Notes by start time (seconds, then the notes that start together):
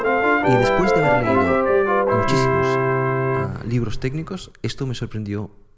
0.00 A3 C4 A4 F5
0.22 D4 F4
0.41 G3 D4 B4 G5
0.62 E4
0.82 A3 C5 F5
1.01 B3 D4 D5
1.22 C4 E4 G4 E5
1.35 F4
1.45 G4 C5
1.64 G3 D5
1.86 F4 B4
2.07 E4 C5
2.26 C3 G4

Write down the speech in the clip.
Y después de haber leído muchísimos ah, libros técnicos, esto me sorprendió